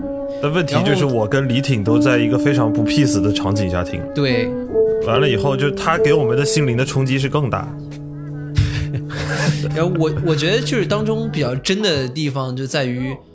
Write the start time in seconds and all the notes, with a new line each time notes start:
0.00 C#4
1.85 D4
3.49 C#4
4.28 B3
4.72 A3
5.10 G3
5.96 A3
6.77 D3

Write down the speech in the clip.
但问题就是，我跟李挺都在一个非常不 peace 的场景下听，对，完了以后，就他给我们的心灵的冲击是更大。然后我我觉得就是当中比较真的地方就在于，